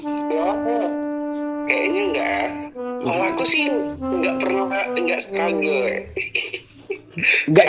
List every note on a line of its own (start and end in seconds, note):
0.00 2.71 D4
2.72 3.13 B3
3.14 3.54 E4
3.54 3.96 D4
3.98 4.81 C4
4.81 5.23 B3
5.23 6.06 G3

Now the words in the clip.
ya kayaknya enggak ya. Kalau aku sih nggak pernah nggak struggle Nggak-